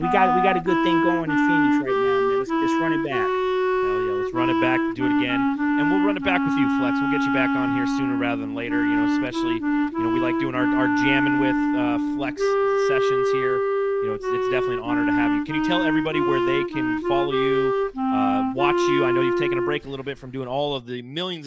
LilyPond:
\new Staff \with { instrumentName = "clarinet" } { \time 4/4 \tempo 4 = 97 b4 e'4 d'4 g'4 | e'4 fis'2 e'4 | d'8 cis'8 d'4 cis'2~ | cis'2 d'4 e'8 d'8 |
e'4 d'2. | g'2. fis'4 | d'4 dis'4 f'4 dis'8 f'8 | g'4 c'4 f'2 | }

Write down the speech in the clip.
We got we got a good thing going in Phoenix right now, man. Let's let's run it back. Hell yeah, let's run it back, do it again, and we'll run it back with you, Flex. We'll get you back on here sooner rather than later. You know, especially you know we like doing our our jamming with uh, Flex sessions here. You know, it's it's definitely an honor to have you. Can you tell everybody where they can follow you, uh, watch you? I know you've taken a break a little bit from doing all of the millions